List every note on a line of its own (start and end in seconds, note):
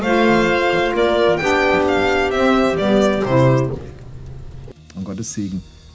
0.00 0.92 A3
0.00 1.40 F4
0.00 0.94 C5
0.00 0.93 F5
0.93 1.39 A#3
0.93 1.40 A#4
0.93 1.36 D5
1.36 2.31 B3
1.36 2.32 D4
1.36 3.70 G4
1.36 1.82 G5
1.87 2.30 F5
2.30 2.77 C4
2.30 2.78 C4
2.30 2.76 E5
2.77 3.23 G3
2.77 3.24 B3
2.77 3.23 D5
3.24 3.70 C3
3.24 3.72 E4
3.24 3.70 C5